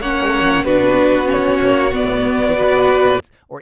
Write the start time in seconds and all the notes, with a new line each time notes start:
0.00 A#3 C#4 C#5 F#5
0.64 B3 D4 F#4 B4
1.25 C#4 C#5
1.61 A#3
1.91 B3 D5
2.55 F#4 B4